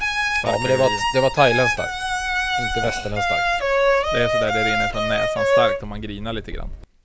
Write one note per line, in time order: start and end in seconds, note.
0.00 0.45 G#5
0.45 1.35 A#5
1.36 1.77 G#5
1.77 3.11 F#5
3.15 3.60 F5
3.60 4.03 C#5
4.03 4.47 D#5
4.47 4.92 F5
4.94 5.36 D#5
5.36 5.80 C#5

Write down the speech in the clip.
Starka Ja, men det var, grejer. det var thailändskt starkt. Inte västerländskt starkt. Det är sådär det rinner från näsan starkt om man grinar lite grann.